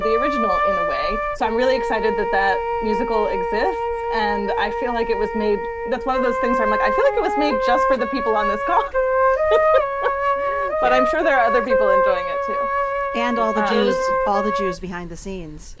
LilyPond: \new Staff \with { instrumentName = "flute" } { \time 4/4 \tempo 4 = 130 d''2. ais'4~ | ais'1~ | ais'1~ | ais'4~ ais'16 c''2 gis'8.~ |
gis'16 c''4 cis''2 c''8.~ | c''16 dis''4 cis''2 dis''8.~ | dis''16 cis''4 c''4 cis''4.~ cis''16~ | cis''2 c''4 cis''4 | }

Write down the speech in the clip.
the original in a way. So I'm really excited that that musical exists, and I feel like it was made. That's one of those things where I'm like, I feel like it was made just for the people on this call. but Yeah. I'm sure there are other people enjoying it too. And all the Um, Jews, all the Jews behind the scenes